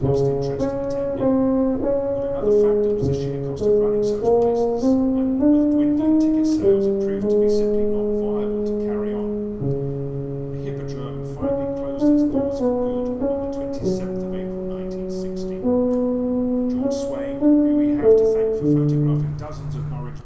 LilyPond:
\new Staff \with { instrumentName = "tuba" } { \time 4/4 \tempo 4 = 100 cis4 cis'4 c'4 cis'4 | gis4 cis4 gis4 ais4 | c'4 d'4 dis'4 g4 | gis1 |
cis2. cis'4 | d'8 cis'8 b4 cis'4 fis4~ | fis2 b2 | cis'4 d'4 a4 d4 | }